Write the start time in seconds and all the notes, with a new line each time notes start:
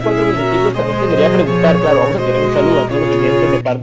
0.00 C#4 E4 G#4 E5
0.35 F#4 A#4
0.73 G#3 G#4 C5 D#5
1.08 F#3
1.45 F3 C#5
1.84 C#3
2.15 G#3 F#4 C5 D#5
2.54 A#4
2.89 C#3 F4 G#4 C#5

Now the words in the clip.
4 minuticos, también te quería preguntar, claro, vamos a tener un saludo a todos los oyentes de parte